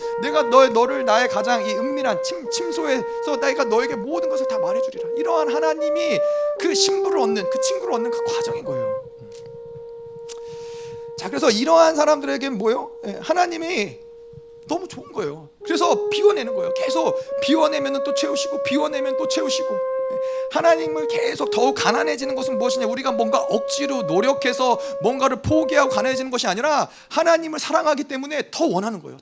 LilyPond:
\new Staff \with { instrumentName = "horn" } { \time 4/4 \tempo 4 = 73 ais'4 c''2 ais'4~ | ais'4 c''4 ais'4 d''4 | g'4 c''8 ais'4 c''8 ais'4~ | ais'1~ |
ais'2. gis'4 | c''4 cis''2 c''4~ | c''4 ais'4 gis'8 ais'8 c''4 | cis''2. c''4 | }